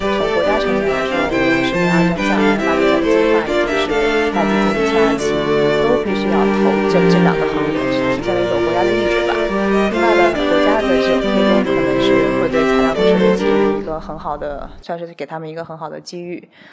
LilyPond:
<<
  \new Staff \with { instrumentName = "violin" } { \time 4/4 \tempo 4 = 139 d''2 e''8 f''8 g''4 | a''4 g''8 f''8 e''8 d''8 c''4 | d''8 e''8 f''4 e''2 | d''2 ais'2~ |
ais'2 c''4 d''4~ | d''2~ d''8 dis''8 f''4 | d''4 dis''4 d''4 c''4~ | c''4 e''4 d''8 c''8 ais'4 | }
  \new Staff \with { instrumentName = "violin" } { \time 4/4 b'8 a'8 g'2 c''4~ | c''4 b'8 a'8 g'4 a'4 | f'8 g'8 a'4 ais'4 a'4 | fis'2 g'2~ |
g'2~ g'8 a'8 ais'4~ | ais'2. c''4 | g'2~ g'8 f'8 e'4~ | e'4 g'4 a'4 g'4 | }
  \new Staff \with { instrumentName = "viola" } { \time 4/4 g'4 d'8 b8 c'8 d'8 e'4 | f'8 e'8 d'4 e'2 | d'2. cis'4 | a2 d'2~ |
d'4 dis'2 f'4~ | f'2 g'4 f'4 | d'4 c'4 b4 g4~ | g4 c'4 a4 d'4 | }
  \new Staff \with { instrumentName = "cello" } { \time 4/4 g8 a8 b8 g8 c'4 c4 | f4 g4 c'4 a4 | ais4 a4 g4 a4 | d2 g2 |
f4 dis8 d8 c4 ais,4~ | ais,4 ais8 a8 g4 a4 | b4 c'4 g4 c4~ | c4 c'4 fis4 g4 | }
>>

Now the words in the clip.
从国家层面来说，无论是零二专项，还是八六三计划，以及是大基金一七二七，都必须要投这这两个行业，是体现了一种国家的意志吧。另外的，国家的这种推动，可能是会对材料和设备企业有一个很好的，算是给他们一个很好的机遇。